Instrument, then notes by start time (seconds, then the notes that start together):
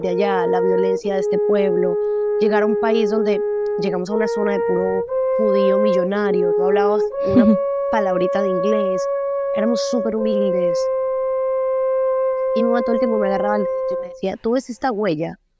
horn
0.00 A#4
1.04 G#4
4.09 A#4
5.08 C5
6.11 G#4
7.10 C#5
10.17 C5